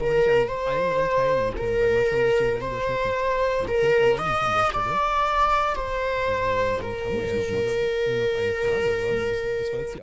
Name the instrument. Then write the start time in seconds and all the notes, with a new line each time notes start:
viola
0.00 A#4
0.47 C5
1.56 A#4
2.60 C5
3.67 A#4
4.18 D#5
4.73 D5
5.75 C5
6.81 A#4